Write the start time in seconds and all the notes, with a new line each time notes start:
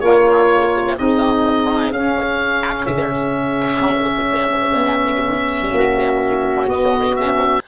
0.00 A#3 F4 A#4 C#5
0.96 C4 D#4 G#4 D#5
1.90 C#4 F5
2.85 C#3 E5
3.79 C#4
4.74 B3
5.71 A#3 F#4
6.67 B3 D#5
7.15 C#4 E5